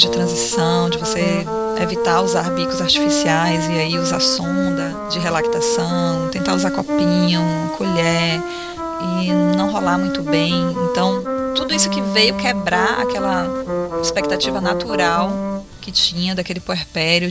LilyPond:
\new Staff \with { instrumentName = "bassoon" } { \time 4/4 \tempo 4 = 123 ais,4 ais4 a8 g8 a4 | ais4 c'4 d'4 dis'4 | c'4 cis'4 gis4 ais4 | c'4 cis'4 d'4 dis'4 |
e'4 f'4 e'4 d'4 | cis'4 d'8 c'8 b4 c'4 | g2 a8 b8 c'4 | f8 e8 d8 c8 f8 d8 g4 | }